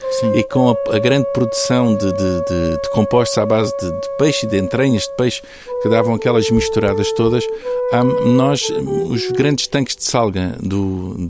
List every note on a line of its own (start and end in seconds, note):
0.00 0.49 C5
0.49 5.65 C#5
5.66 6.15 B4
6.16 7.62 A4
7.62 8.60 B4
8.61 8.85 A4
8.85 9.09 G4
9.09 9.58 F#4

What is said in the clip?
Sim. e com a, a grande produção de, de, de, de compostos à base de, peixe e de entranhas de peixe que davam aquelas misturadas todas. Um, nós, os grandes tanques de salga do,